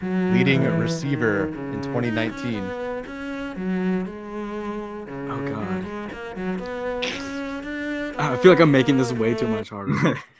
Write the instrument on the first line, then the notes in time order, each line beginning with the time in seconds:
cello
0.01 F#3
0.50 E3
1.03 D#3
1.55 C#3
2.03 D#4
2.30 C#4
2.53 B3
3.06 C#4
3.55 F#3
4.05 G#3
5.07 C#3
5.62 F#3
5.83 G#3
6.12 A#3
6.36 F#3
6.58 B3
7.12 C#4
7.63 D4
8.14 B3
8.64 A#3
9.17 A3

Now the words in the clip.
leading All right. receiver in 2019. Oh God. I feel like I'm making this way too much harder,